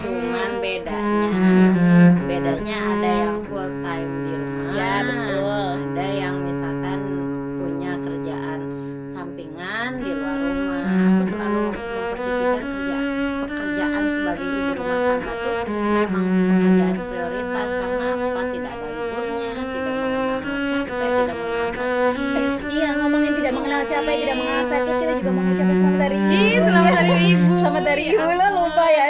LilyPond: \new Staff \with { instrumentName = "cello" } { \time 4/4 \tempo 4 = 69 ais4 gis8 fis8 f8 cis8 gis4 | cis1~ | cis2.~ cis8 cis'8~ | cis'8 fis8 gis8 ais8 b8 cis'4 d'8~ |
d'8 cis'8 b8 ais8 gis8 fis4 b8~ | b4. ais4 c'4 cis'8 | b8 ais8 b8 cis'8 d'4 ais4 | b4 fis4 g8 fis8 f4 | }